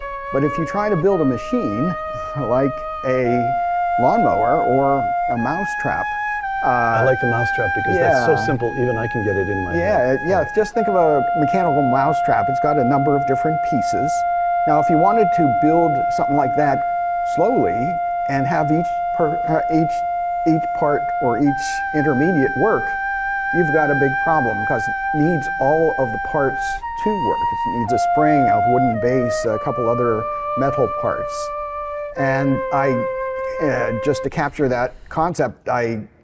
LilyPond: \new Staff \with { instrumentName = "flute" } { \time 4/4 \tempo 4 = 56 cis''4 dis''2 f''4~ | f''4 gis''4 g''2 | gis''2 f''2~ | f''1~ |
f''1 | g''1~ | g''4 ais''4 f''4 dis''8 d''8~ | d''2 c''2 | }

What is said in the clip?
But if you try to build a machine like a lawnmower or a mousetrap, uh, I like the mousetrap because that's so simple, even I can get it in my yeah, head. yeah. Just think of a mechanical mousetrap. It's got a number of different pieces. Now, if you wanted to build something like that slowly and have each per, uh, each each part or each intermediate work, you've got a big problem because it needs all of the parts to work. It needs a spring, a wooden base, a couple other metal parts. And I, uh, just to capture that concept, I